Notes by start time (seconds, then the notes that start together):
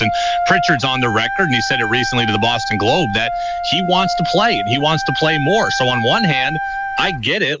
0.00 F5
0.80 G5
3.20 F5
4.79 G5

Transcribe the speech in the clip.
And Pritchard's on the record, and he said it recently to the Boston Globe that he wants to play and he wants to play more. So on one hand, I get it.